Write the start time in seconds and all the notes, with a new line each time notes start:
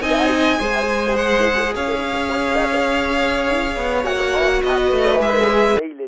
0.00 C4 D#4 D#5 G#5
0.58 G#3 G#4 C5
1.16 F#5
1.74 C#4 C#5 F5
3.76 B3
4.03 A#3 F#4 F#5
4.62 B3 B4 D#5
4.91 A3
5.19 G#3 G#4 E5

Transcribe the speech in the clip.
درکی از ابژه روبروی خود ندارد. او تنها ابزار میل